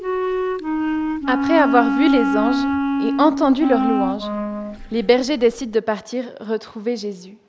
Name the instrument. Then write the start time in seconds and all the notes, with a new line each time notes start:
clarinet
0.00 F#4
0.59 D#4
1.20 C#4
3.57 C4
4.15 G#3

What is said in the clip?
Après avoir vu les anges et entendu leurs louanges, les bergers décident de partir retrouver Jésus.